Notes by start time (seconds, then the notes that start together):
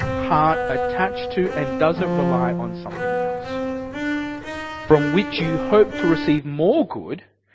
0.00 C4
0.47 B3
1.49 C4
1.96 F3
2.96 B3
3.44 C4
3.93 D4
4.43 D#4
4.89 D4
5.41 C4
5.91 D4